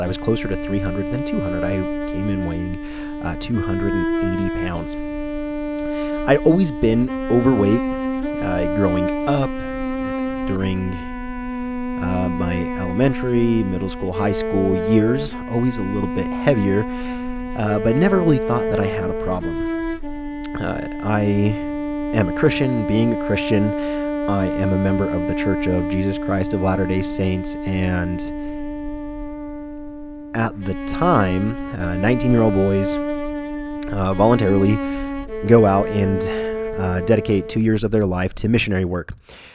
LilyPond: \new Staff \with { instrumentName = "viola" } { \time 4/4 \tempo 4 = 51 d'2. e'4 | d'2 c'4 d'4 | c'4 b2. | a4 b2 a4~ |
a8 e'8 d'2.~ | d'1~ | d'2 cis'4 d'4~ | d'4 cis'4 a2 | }